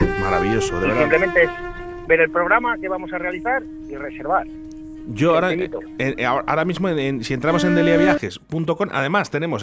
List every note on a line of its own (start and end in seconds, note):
0.02 0.69 G4
0.69 2.05 F4
2.05 7.50 D#4
7.50 8.18 D4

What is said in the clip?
Maravilloso, de y verdad. simplemente es ver el programa que vamos a realizar y reservar. Yo ahora, eh, eh, ahora ahora mismo, en- en- si entramos en deliaviajes.com, además tenemos,